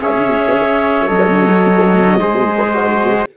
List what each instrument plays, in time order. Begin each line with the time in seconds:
0.00 cello C#4, trombone G#4, trumpet C#5, clarinet E5
1.07 cello F#3, trombone A4, clarinet D#5
2.20 cello G#3, trombone G#4, trumpet C5
2.73 trombone F#4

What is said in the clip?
al Inter, donde armó un equipo muy, muy importante,